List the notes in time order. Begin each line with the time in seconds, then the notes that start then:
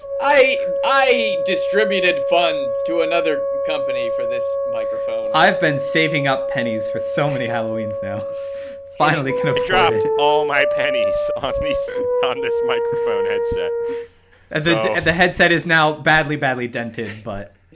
0.00 C#5
9.26 B4
9.69 A4
10.53 D5
11.44 C#5
11.91 B4
12.34 A#4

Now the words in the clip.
I I distributed funds to another company for this microphone. I've been saving up pennies for so many Halloweens now. Finally can afford I dropped it. all my pennies on these on this microphone headset. And the, so- the headset is now badly, badly dented, but